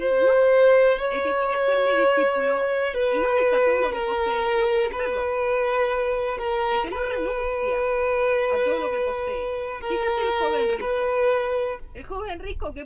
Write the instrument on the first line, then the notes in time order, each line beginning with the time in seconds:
violin
0.00 C5
0.98 C#5
2.93 B4
3.92 A#4
4.91 B4
6.38 A#4
6.90 B4
9.80 A#4
10.80 B4